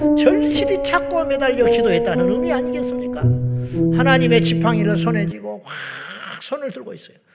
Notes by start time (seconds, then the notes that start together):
0.00 D4
0.54 C#4
1.62 A#3
2.13 B3
3.21 B2
3.73 E3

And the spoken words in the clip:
절실히 찾고 매달려 기도했다는 의미 아니겠습니까? 하나님의 지팡이를 손에 쥐고 확 손을 들고 있어요.